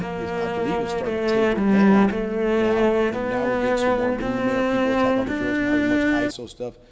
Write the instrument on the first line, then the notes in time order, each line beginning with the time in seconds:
cello
0.00 A#3
1.05 A3
1.56 G3
2.11 A3
3.12 B3
4.21 C4
5.27 D4